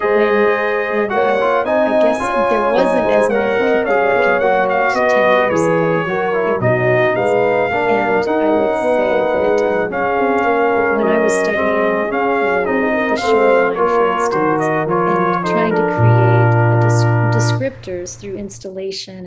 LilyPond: <<
  \new Staff \with { instrumentName = "trumpet" } { \time 4/4 \tempo 4 = 109 dis''2 fis''4 gis''4~ | gis''2 fis''4 f''4 | fis''8 f''8 dis''4 cis''2 | dis''4 f''2 fis''4~ |
fis''2 f''2 | dis''2 f''4 dis''4 | f''4 cis''4 c''8 dis''8 cis''4 | c''8 ais'2.~ ais'8 | }
  \new Staff \with { instrumentName = "horn" } { \time 4/4 c''2 cis''4 dis''4 | cis''4. c''8 cis''8 dis''8 cis''4~ | cis''4 b'2 ais'4 | fis'4 b'4 ais'2 |
b'2 gis'4 ais'4~ | ais'4 gis'2~ gis'8 ais'8 | c''4 ais'2. | a'4 f'2. | }
  \new Staff \with { instrumentName = "trombone" } { \time 4/4 gis'2 fis'8 f'8 dis'4 | f'4 dis'4 ais'4 gis'4 | fis'2 gis'4 fis'8 e'8 | dis'2 d'4 dis'4~ |
dis'2 cis'2~ | cis'4 c'4 cis'4 dis'4 | c'4 f'4 fis'4 f'4 | dis'8 d'2.~ d'8 | }
  \new Staff \with { instrumentName = "tuba" } { \time 4/4 gis2 ais4 c'4 | cis'4 fis8 gis8 ais8 c'8 cis'8 b8 | ais4 b4 e4 fis4 | b,4 gis4 ais4 dis'8 cis'8 |
b8 ais8 gis4 cis'8 c'8 ais8 gis8 | fis4 gis4 cis'4 c'4 | a4 ais4 dis4 f4~ | f4 ais,2. | }
>>